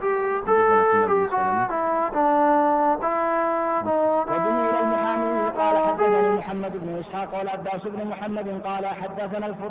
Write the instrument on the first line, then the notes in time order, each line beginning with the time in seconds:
trombone
0.00 G4
0.46 A4
1.07 G4
1.31 F#4
1.70 E4
2.13 D4
3.01 E4
3.85 D#4
4.26 E4
5.55 D#4
5.97 G#4